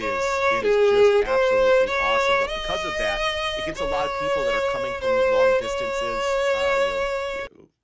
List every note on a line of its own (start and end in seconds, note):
0.00 0.62 C#5
0.62 1.25 G#4
1.26 1.86 C5
1.86 2.47 C#5
2.47 3.72 D#5
3.76 5.01 C#5
5.01 5.61 C5
5.61 7.47 C#5